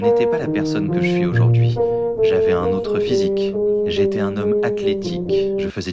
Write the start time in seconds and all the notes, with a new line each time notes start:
0.01 A#3
0.43 D#3
0.88 F3
1.31 A#2
1.76 A#3
2.16 A3
2.62 A#3
2.84 G#3
3.09 G3
3.52 G#3
3.95 G3
4.38 G#3
4.81 G3
5.03 F3
5.28 G3